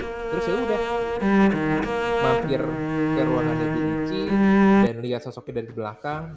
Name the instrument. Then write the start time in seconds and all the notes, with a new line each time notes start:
cello
0.00 A#3
1.21 G3
1.52 D#3
1.83 A#3
2.43 D#3
4.29 G3